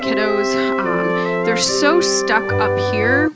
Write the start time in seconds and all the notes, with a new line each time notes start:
0.00 C4 G4 E5
0.82 F3 A4 D5
1.25 E5
1.44 F5
1.66 G3 G4 D5
2.48 G2 B3
2.90 F4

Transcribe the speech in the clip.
kiddos, um, they're so stuck up here.